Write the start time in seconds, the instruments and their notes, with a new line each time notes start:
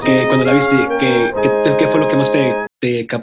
0.00 tuba C4, trombone D#4, horn G#4, trumpet D#5
0.43 trombone C#4, tuba C#4, trumpet F5
0.87 tuba A#3, horn A#4, trumpet G5
1.31 tuba G#3, trombone D#4, horn C5, trumpet G#5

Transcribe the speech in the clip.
que cuando la viste, ¿qué, qué, fue lo que más te, te,